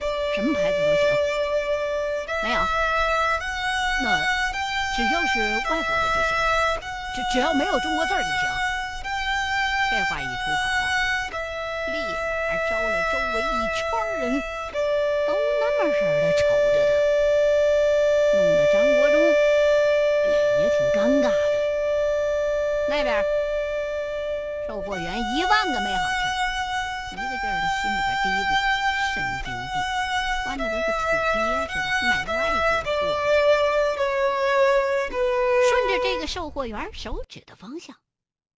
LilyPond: \new Staff \with { instrumentName = "violin" } { \time 4/4 \tempo 4 = 53 d''2 e''4 fis''4 | g''4 e''4 fis''2 | g''4 fis''4 e''2~ | e''4 d''2.~ |
d''1~ | d''2 fis''2 | g''2 fis''4 e''4 | fis''8 e''8 d''4 cis''4 b'4 | }